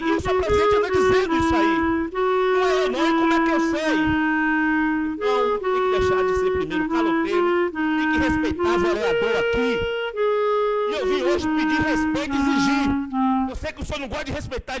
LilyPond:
\new Staff \with { instrumentName = "clarinet" } { \time 4/4 \tempo 4 = 142 e'8 fis'8 gis'4 fis'4 e'4~ | e'4 fis'2 e'4~ | e'4 dis'2.~ | dis'16 gis'4 fis'2~ fis'8 dis'16~ |
dis'16 e'4 f'4 dis'4.~ dis'16~ | dis'16 f'4 ais'2~ ais'8. | gis'2 fis'8 f'8 dis'4~ | dis'4 cis'2 c'4 | }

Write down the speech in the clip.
e o seu presidente anda dizendo isso aí. Não é eu não, e como é que eu sei? Então, tem que deixar de ser primeiro caloteiro, tem que respeitar o vereador aqui. E eu vim hoje pedir respeito e exigir. Eu sei que o senhor não gosta de respeitar